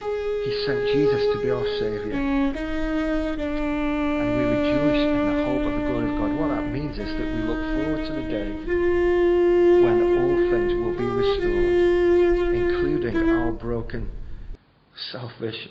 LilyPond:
\new Staff \with { instrumentName = "viola" } { \time 4/4 \tempo 4 = 142 gis'1~ | gis'4 cis'4 dis'2 | d'1~ | d'1~ |
d'8 dis'2.~ dis'8~ | dis'8 f'2.~ f'8~ | f'2 g'4 f'4~ | f'2. e'4 | }